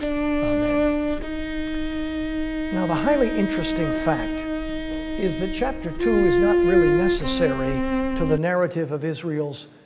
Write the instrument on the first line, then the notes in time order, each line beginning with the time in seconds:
viola
0.00 D4
1.22 D#4
5.98 F4
7.21 C4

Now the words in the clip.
Amen. Now, the highly interesting fact is that chapter 2 is not really necessary to the narrative of Israel's